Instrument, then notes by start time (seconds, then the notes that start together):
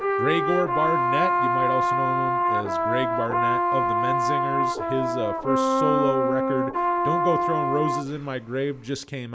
trombone
0.00 G4
0.66 F4
2.64 E4
3.31 F4
4.77 E4
5.42 C4
6.73 F4